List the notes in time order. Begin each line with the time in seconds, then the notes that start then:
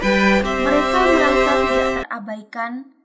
0.00 G3 B4 G5
0.42 C4 G4 C5 E5